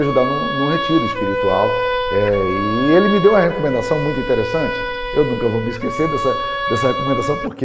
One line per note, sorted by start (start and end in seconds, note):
0.00 1.15 C#5
1.15 2.30 B4
2.32 3.47 C#5
3.49 5.80 B4
5.80 7.48 C#5